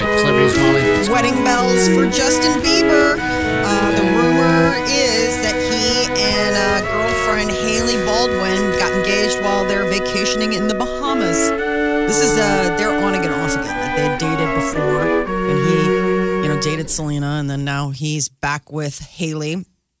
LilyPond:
<<
  \new Staff \with { instrumentName = "trumpet" } { \time 4/4 \tempo 4 = 114 dis''4 e''4 fis''2~ | fis''4 e''4 fis''4 gis''4~ | gis''4 fis''2. | dis''4 e''4 dis''2~ |
dis''1~ | dis''4 e''4 fis''2~ | fis''2 g''4 fis''8 e''8 | d''4 cis''2. | }
  \new Staff \with { instrumentName = "viola" } { \time 4/4 b'8 ais'8 gis'4 cis''8 b'8 ais'4 | b'4 gis'4 b'2~ | b'1~ | b'4 cis''4 b'2~ |
b'1~ | b'4 a'2.~ | a'2 b'4 cis''4 | fis'8 gis'8 ais'2. | }
  \new Staff \with { instrumentName = "viola" } { \time 4/4 gis'8 fis'8 e'8 dis'8 cis'4 fis'8 e'8 | dis'4 e'4 dis'4 e'4~ | e'4 dis'2. | gis'4 fis'2.~ |
fis'1~ | fis'4 e'4 d'2~ | d'2. cis'4 | d'8 e'8 fis'2. | }
  \new Staff \with { instrumentName = "cello" } { \time 4/4 gis4 cis'8 b8 ais8 gis8 fis4 | b4 cis'4 b8 a8 gis8 fis8 | e4 b2.~ | b4 ais4 b2~ |
b1~ | b4 cis'4 d'4 d4 | d'4 cis'4 b4 ais4 | b4 fis2. | }
>>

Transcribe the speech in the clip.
Right, Celebrity news, Molly. What's Wedding going on? bells for Justin Bieber. Uh, the rumor is that he and uh, girlfriend Hailey Baldwin got engaged while they're vacationing in the Bahamas. This is uh, they're on again, off again. Like they had dated before, and he, you know, dated Selena, and then now he's back with Hailey.